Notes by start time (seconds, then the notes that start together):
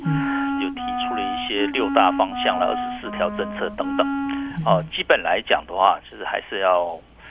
0.00 C#4
0.73 B3
1.53 D4
1.70 C#4
2.26 B3
2.99 G#3
3.78 C#4